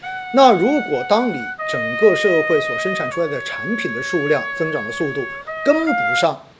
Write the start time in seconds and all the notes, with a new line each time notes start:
0.02 F#5
1.58 D#5
3.11 C#5
5.46 D#5
5.86 F5